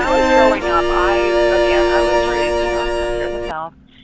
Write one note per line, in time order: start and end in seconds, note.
0.00 0.57 C4
0.00 0.59 D#4
0.00 0.60 C5
0.00 0.56 A5
0.57 3.48 A#3
0.57 3.51 F4
0.57 3.51 D5
0.57 3.51 A#5